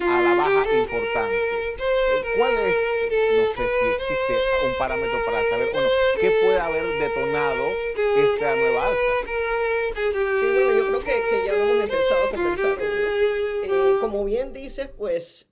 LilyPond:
\new Staff \with { instrumentName = "violin" } { \time 4/4 \tempo 4 = 136 f'4 g'8 a'8 ais'2 | c''4 ais'2 a'4 | b'4 c''2 ais'4~ | ais'4 c''4 a'4 ais'4~ |
ais'2 gis'4 ais'4 | b'4 ais'4. gis'8 g'4~ | g'4 ais'4 gis'4 c''4 | f'8 g'8 gis'2 g'4 | }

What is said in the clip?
a la baja importante. Eh, ¿Cuál es, no sé si existe un parámetro para saber, bueno, qué puede haber detonado esta nueva alza? Sí, bueno, yo creo que, que ya lo hemos empezado a conversar hoy, ¿no? Eh, como bien dices, pues,